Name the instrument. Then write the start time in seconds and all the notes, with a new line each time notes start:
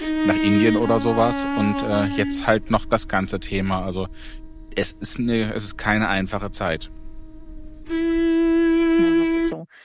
viola
0.00 D#4
0.82 C#4
2.44 D#4
7.90 E4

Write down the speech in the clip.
nach Indien oder sowas und äh, jetzt halt noch das ganze Thema. Also es ist eine, es ist keine einfache Zeit. Ja, das ist so.